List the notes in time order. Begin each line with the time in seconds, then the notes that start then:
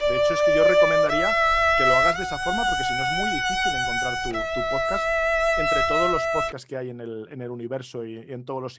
0.00 D5
1.09 E5
2.14 F#5
4.33 E5